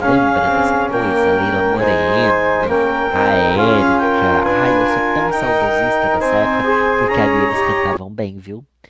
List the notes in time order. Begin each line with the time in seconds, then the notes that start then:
0.00 C#4 G#4 F5
0.46 C4
0.90 A#3 A#4 G5
1.77 G#3 D#4 C5 G#5
2.65 A#3 C#4 A#4 G5
3.10 C4 D#4
3.56 C#4 F4 G#4 F5
3.99 A#4 G5
4.43 D4 B4 G#5
4.88 A#4
5.30 D#4 G5
6.19 C4 C5 G#5
6.64 G#4
7.07 C#4 C#5 A#5
7.49 D#4 G4